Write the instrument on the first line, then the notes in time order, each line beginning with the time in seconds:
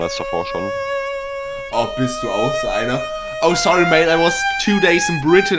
violin
0.00 C#5
1.72 D#5
3.50 F5
4.05 G5
4.64 G#5
5.27 G5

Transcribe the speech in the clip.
als davor schon. Oh, bist du auch so einer? Oh, sorry, mate, I was two days in Britain